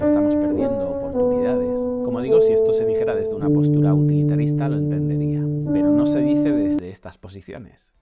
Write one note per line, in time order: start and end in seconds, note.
0.00 0.55 D4
0.58 1.13 C#4
1.13 2.26 B3
2.26 3.39 A3
3.39 5.66 D3
5.66 6.79 D4